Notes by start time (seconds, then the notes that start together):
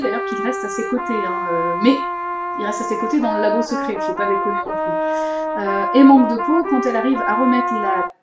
0.01 G4
0.97 F4
3.21 D#4
3.69 C#4
3.94 D#4
4.16 F4
4.67 D#4
5.65 F4
6.16 D#4
6.38 F4
6.63 G4
7.14 F4